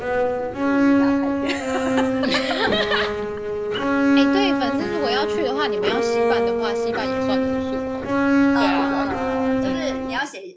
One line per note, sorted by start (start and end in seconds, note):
0.00 0.53 B3
0.53 1.59 C#4
1.59 2.66 C4
2.68 3.75 G#3
3.77 4.79 C#4
4.79 5.86 G#3
5.88 6.95 A#3
6.96 8.03 C4
8.04 9.11 C#4
9.12 10.18 C4